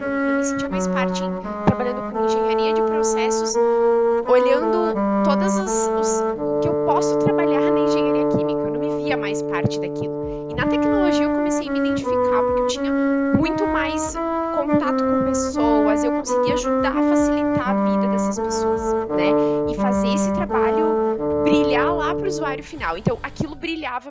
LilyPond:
\new Staff \with { instrumentName = "bassoon" } { \time 4/4 \tempo 4 = 85 cis'4 fis4 gis4 a4~ | a4 ais4 b8 a8 g4 | a4 d2.~ | d2. d'4~ |
d'8 cis'8 b4 cis'4 dis'4 | e'8. d'16 c'4 d'4 b8 c'8 | d'4 g4 a4 d4 | g4 a4 d2 | }